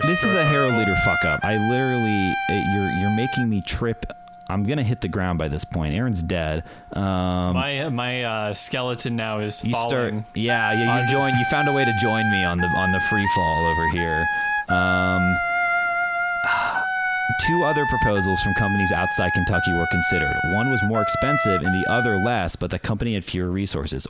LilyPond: \new Staff \with { instrumentName = "trumpet" } { \time 4/4 \tempo 4 = 86 dis''4 f''4 g''2~ | g''4 f''2.~ | f''1~ | f''2. g''4~ |
g''2 gis''4 ais''4 | gis''4 f''2. | fis''4 a''4 gis''2 | fis''2 e''4 fis''4 | }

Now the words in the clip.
this is a Herald article? Leader fuck up. I literally, it, you're you're making me trip. I'm gonna hit the ground by this point. Aaron's dead. Um, My my uh, skeleton now is you falling. start yeah yeah you joined you found a way to join me on the on the free fall over here um two other proposals from companies outside Kentucky were considered. One was more expensive and the other less, but the company had fewer resources.